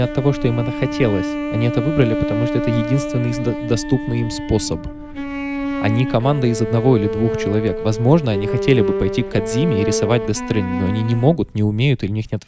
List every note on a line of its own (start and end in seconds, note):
0.00 5.14 D4
5.14 6.17 C#4
6.21 8.28 A3
8.30 9.32 G3
9.32 10.34 A3
10.34 11.37 B3